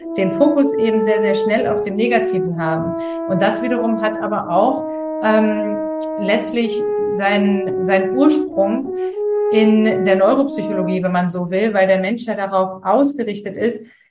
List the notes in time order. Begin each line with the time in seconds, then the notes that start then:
0.00 E4
0.60 A4
1.56 G#4
1.89 F#4
2.52 E4
4.40 D#4
6.60 G#4
7.24 F#4
8.51 E4
8.84 F#4
9.12 G#4
9.76 F#4
10.22 E4
10.39 D#4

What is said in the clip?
den Fokus eben sehr, sehr schnell auf dem Negativen haben. Und das wiederum hat aber auch ähm, letztlich seinen, seinen Ursprung in der Neuropsychologie, wenn man so will, weil der Mensch ja darauf ausgerichtet ist,